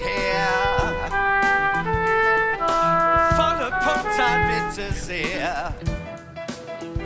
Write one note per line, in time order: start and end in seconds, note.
0.00 1.10 B4
1.10 1.83 G4
1.85 2.58 A4
2.58 3.68 E4
3.70 4.03 F#4
4.03 4.77 G#4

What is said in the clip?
her. Volle Punktzahl bitte sehr.